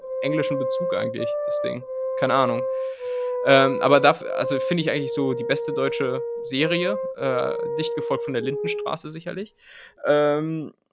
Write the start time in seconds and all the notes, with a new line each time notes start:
0.00 C5
1.16 D5
1.79 C5
2.98 B4
4.18 C5
4.79 A#4
6.57 C5
7.16 A#4
8.35 G#4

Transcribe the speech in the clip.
englischen Bezug eigentlich, das Ding. Keine Ahnung. Ähm, aber dafür, also finde ich eigentlich so die beste deutsche Serie, äh, dicht gefolgt von der Lindenstraße sicherlich. Ähm,